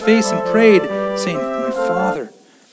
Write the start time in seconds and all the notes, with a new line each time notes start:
0.00 A3 A4 C5 F5
0.21 G3 E5
0.42 F3 D5
0.87 G3 G4 B4
1.31 C4 C5 E5
1.74 A3 C4 F5
1.98 D4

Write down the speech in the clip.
face and prayed, saying, My Father,